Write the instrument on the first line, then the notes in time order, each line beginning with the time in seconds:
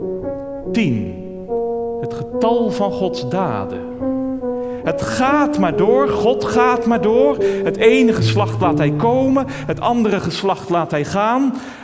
tuba
0.00 F#3
0.22 C#4
0.64 F#3
1.48 A#3
2.31 B3
4.00 C4
4.40 B3
4.83 C#4
5.27 D4
5.70 G#3
6.52 A3
6.73 A#3
6.94 B3
7.13 A3
7.37 G3
7.77 A3
8.18 A2
8.61 D3